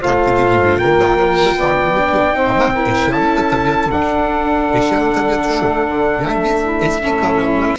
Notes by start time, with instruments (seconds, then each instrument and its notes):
0.00 bassoon A3, viola F4, saxophone C5, trumpet F5
0.78 bassoon A#3, saxophone A#4, trumpet G5
1.55 bassoon B3, saxophone D5
1.96 viola D4
2.32 bassoon C4, viola D#4, saxophone C5
2.73 viola E4, saxophone A#4
3.10 bassoon C#4, saxophone A4, trumpet A5
3.90 bassoon D4, viola D4, trumpet F#5
4.68 bassoon D3
5.47 bassoon A3
5.87 bassoon D3
6.23 bassoon A3, trumpet E5
6.62 saxophone E4
7.01 bassoon A2, viola C#4, saxophone A4
7.41 saxophone E4